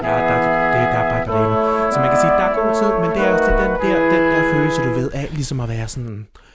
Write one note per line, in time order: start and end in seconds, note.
0.00 1.26 E3
0.00 1.26 B3
0.00 1.26 G#4
0.00 1.27 E5
1.26 1.89 A3
1.26 3.15 E4
1.26 1.91 C#5
1.89 2.52 G#3
1.89 2.52 B3
1.89 2.54 D5
2.52 3.79 A3
2.52 3.16 A3
2.52 3.16 C#5
3.16 3.80 D#3
3.16 3.78 F#4
3.16 5.06 B4
3.78 5.07 E3
3.78 5.08 E4
3.78 5.05 G#4